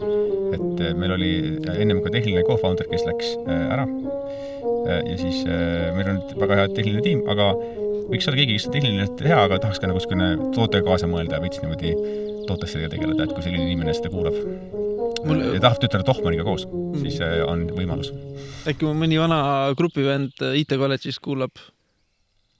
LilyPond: \new Staff \with { instrumentName = "tuba" } { \time 4/4 \tempo 4 = 104 gis8 g8 f4 dis4 gis4 | a4 ais4 c'4 cis'4 | ais4 c'4 cis'4 g4 | gis4 ais8 gis8 fis4 b4 |
gis8 cis'8 ais8 dis'8 c'8 gis4 cis'8~ | cis'8 gis2 dis'8 cis'8 c'8 | ais8 gis8 fis8 gis8 ais8 c'8 cis'4 | gis8 fis8 f8 cis8 gis4 cis4 | }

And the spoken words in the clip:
-hmm. et äh, meil oli ennem ka tehniline co-founder, kes läks äh, ära äh,. ja siis äh, meil on väga hea tehniline tiim, aga võiks olla keegi, kes on tehniliselt hea, aga tahaks ka nagu niisugune tootega kaasa mõelda ja veits niimoodi tootessidega tegeleda, et kui selline inimene seda kuulab Mul... ja tahab töötada Tohmaniga koos mm, -hmm. siis äh, on võimalus. äkki mõni vana grupivend äh, IT kolledžis kuulab?